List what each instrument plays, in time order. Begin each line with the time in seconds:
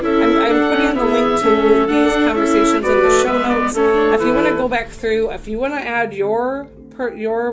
0.00 bassoon C#4, viola E4, clarinet A4, oboe E5
0.47 bassoon D4, viola D4, oboe F#5
0.70 viola C#4
0.93 viola B3, bassoon E4, clarinet G#4, oboe E5
1.41 bassoon A3, viola C#4, clarinet A4
1.87 bassoon D4, viola D4, oboe F#5
2.32 bassoon C#4, viola E4, oboe E5
2.81 bassoon B3, viola F#4, clarinet B4, oboe D5
3.02 bassoon A3
3.25 bassoon G#3, viola B3, oboe E5
3.48 oboe D5
3.72 bassoon A3, viola C#4, clarinet A4, oboe C#5
3.93 viola D4
4.19 bassoon E3, viola E4, oboe B4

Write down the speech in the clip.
I'm, I'm putting the link to these conversations in the show notes. If you want to go back through, if you want to add your per, your